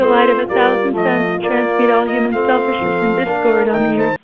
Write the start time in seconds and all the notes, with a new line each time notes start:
0.00 A3 C4 F4 C5
0.48 G3 A#3 D5
0.92 F3 A3 D#5
1.42 A#3 D5
2.06 D#5
2.31 A3 C4 F5
2.79 F3 A4
3.23 A#3 D4 A#4
3.68 D#3 D#4 G5
3.95 C5 A5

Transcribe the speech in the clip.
the light of a thousand suns to transmute all human selfishness and discord on the earth